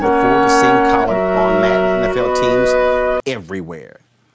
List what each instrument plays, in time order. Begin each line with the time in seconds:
0.00 bassoon A#3, clarinet C#4, oboe C#5, flute F#5
1.06 bassoon F#3, clarinet F#4, oboe A#4, flute E5
2.15 bassoon B3, oboe B4, flute D#5